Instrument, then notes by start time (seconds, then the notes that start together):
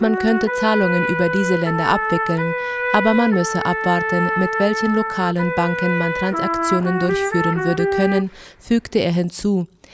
trumpet
0.00 F#4
0.46 B4
1.65 A4
2.37 B4
3.31 A4
5.37 B4
6.33 E4
6.84 F#4
7.08 G4
7.30 A4
7.55 F#4
7.78 G4